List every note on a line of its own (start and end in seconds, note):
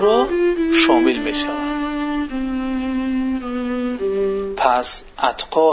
0.00 0.28 G4
0.29 0.56 F4
0.56 1.13 E4
1.15 2.28 D4
2.29 3.41 C4
3.41 3.98 B3
3.99 4.55 G3